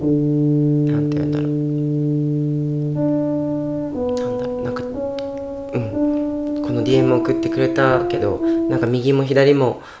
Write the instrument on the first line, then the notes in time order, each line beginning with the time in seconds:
tuba
0.00 D3
2.95 D4
3.94 B3
4.93 C#4
5.92 D4
6.91 E4
7.90 F4
8.38 E4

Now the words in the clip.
なんて言うんだろう。なんだろう。なんかうん。この DM 送ってくれたけどなんか右も左も